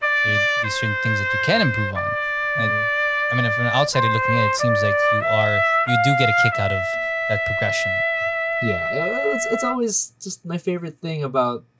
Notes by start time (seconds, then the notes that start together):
0.01 D5
0.63 C5
1.95 D5
3.93 C5
4.58 D5
5.21 E5
5.86 F5
6.52 E5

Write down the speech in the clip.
there are these certain things that you can improve on. And Mhm. I mean, from an outsider looking in, it seems like you are you do get a kick out of that progression. yeah uh, it's, it's always just my favorite thing about